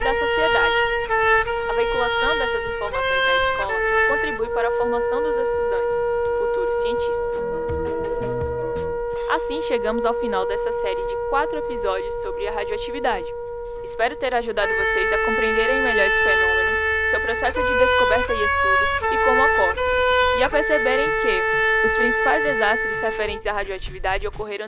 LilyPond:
\new Staff \with { instrumentName = "oboe" } { \time 4/4 \tempo 4 = 82 ais'4. a'8 ais'2 | c''4 a'4 ais'2~ | ais'1~ | ais'1~ |
ais'1 | a'1 | b'4 cis''4 a'4 b'4 | a'1 | }